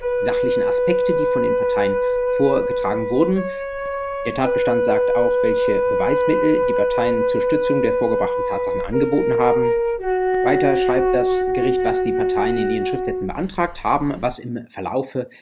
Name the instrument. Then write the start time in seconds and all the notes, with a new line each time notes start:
flute
0.00 B4
3.33 C#5
4.43 B4
8.91 A#4
9.98 F#4